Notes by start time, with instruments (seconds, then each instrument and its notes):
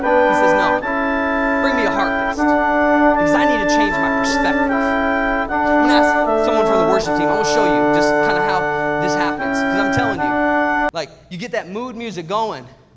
0.00 bassoon B3, trombone D4, flute B4, clarinet G5
0.77 bassoon C#4, trombone E4, flute A4, clarinet A5
1.94 clarinet G5
2.35 bassoon D4, trombone D4, clarinet F#5
3.15 clarinet A5
3.90 bassoon C#4, trombone E4
4.29 trombone D4
4.68 trombone E4, clarinet G5
5.48 trombone D4, bassoon D4, clarinet F#5
6.25 bassoon A3, clarinet E5
6.63 trombone C#4
7.04 bassoon D3, trombone D4, clarinet F#5
9.36 bassoon C#4, trombone E4, clarinet G5
10.16 trombone D4, bassoon D4, clarinet F#5